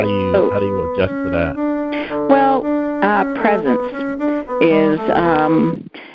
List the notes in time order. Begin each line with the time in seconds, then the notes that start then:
0.00 B3
1.03 C#4
1.54 D4
2.07 D3
2.61 D4
3.12 C#4
3.37 A3
3.64 B3
3.91 C#4
4.18 D4
4.47 B3
4.69 G3
4.96 A3
5.21 B3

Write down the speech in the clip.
How do you so, how do you adjust to that? Well, uh, presence is. Um,